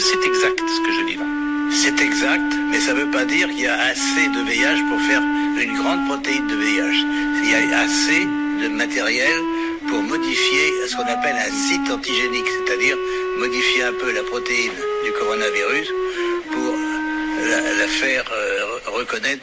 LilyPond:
\new Staff \with { instrumentName = "clarinet" } { \time 4/4 \tempo 4 = 106 fis'4 e'4 d'2~ | d'2. cis'4 | d'2 cis'4 d'4~ | d'1~ |
d'16 e'4 d'8 e'8 fis'4 b8.~ | b16 cis'4 fis'2~ fis'8.~ | fis'2 gis'2 | fis'8 f'8 dis'2. | }